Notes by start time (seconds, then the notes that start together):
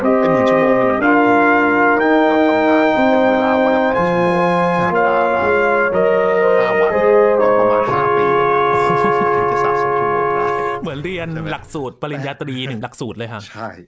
0.00 C4 G4 C5 D#5
0.98 D4 F4 A#4 F5
1.95 D#4 G5
2.95 C4 C5
3.94 F3 F4 G#5
4.89 A#3 C#5 F5
5.41 G#3
5.92 F#3 A#4 D#5
6.41 C5
6.64 A#4
6.90 G#3 G#4 C5
7.38 D#4 C#5
7.87 C#3 F4 G#4